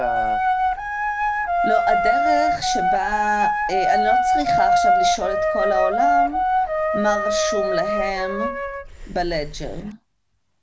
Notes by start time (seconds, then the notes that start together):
0.00 F#5
0.76 G#5
1.46 F5
2.60 F#5
2.99 G#5
3.69 F#5
4.43 F5
5.19 D#5
5.91 F5
6.31 F#5
6.66 D#5
8.13 C#5